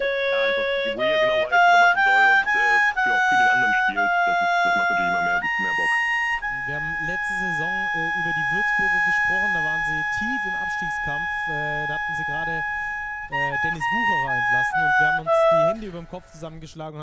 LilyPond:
\new Staff \with { instrumentName = "clarinet" } { \time 4/4 \tempo 4 = 122 cis''2 dis''4 f''4 | g''4 gis''4 fis''2 | f''2. ais''4~ | ais''4 gis''2.~ |
gis''1~ | gis''1~ | gis''2. ais''8 gis''8 | ais''4 gis''4 fis''4 e''4 | }